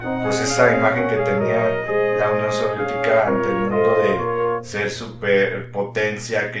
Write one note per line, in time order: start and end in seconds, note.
0.00 0.47 C4
0.00 0.24 D#4
0.00 0.46 D#5
0.00 0.46 F#5
0.24 0.93 G#4
0.46 0.70 C#4
0.46 1.84 C#5
0.46 0.94 F5
0.71 0.94 C4
0.94 1.15 A#3
0.94 1.16 C#4
0.94 1.17 F#5
1.15 1.38 G#3
1.15 1.38 G#4
1.15 1.40 F5
1.38 1.85 F#3
1.38 1.84 A#4
1.38 2.78 D#5
1.86 2.77 G#3
1.86 3.24 G#4
1.86 2.77 C5
2.77 3.23 C#4
2.77 3.24 C#5
2.77 3.24 F5
3.25 3.46 C4
3.25 3.72 F4
3.25 3.70 A#4
3.25 3.70 C#5
3.46 3.70 A#3
3.70 4.18 A3
3.70 4.63 F4
3.70 4.19 C5
3.70 4.16 D#5
4.17 4.64 A#3
4.17 4.65 A#4
4.17 4.63 C#5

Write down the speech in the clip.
pues esa imagen que tenía la Unión Soviética ante el mundo de ser superpotencia, que